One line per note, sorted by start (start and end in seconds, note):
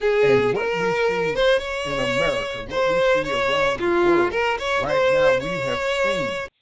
0.00 0.55 G#4
0.55 1.35 A#4
1.35 1.58 C5
1.58 2.66 C#5
2.70 3.24 C5
3.24 3.78 C#5
3.79 4.31 F4
4.31 4.58 A#4
4.58 4.86 C#5
4.88 5.40 C5
5.40 6.48 C#5